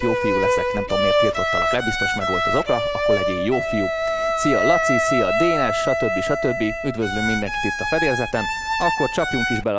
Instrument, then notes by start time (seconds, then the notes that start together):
violin
0.00 B4
0.88 D5
1.34 E5
1.79 F#5
2.20 E5
2.65 D5
3.51 E5
7.00 F#5
7.46 G#5
8.33 A5
9.18 F#5